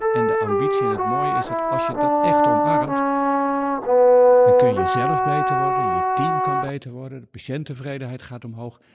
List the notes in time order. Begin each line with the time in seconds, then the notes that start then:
0.00 A4
0.48 G4
0.97 F#4
1.45 E4
1.93 D4
2.86 C#4
3.84 B3
4.75 F#4